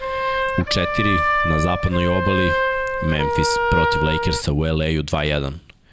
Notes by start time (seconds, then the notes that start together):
0.00 C5
0.66 D5
1.91 C5
3.18 A#4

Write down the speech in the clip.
u četiri na zapadnoj obali Memphis protiv Lakersa u LA-u 2-1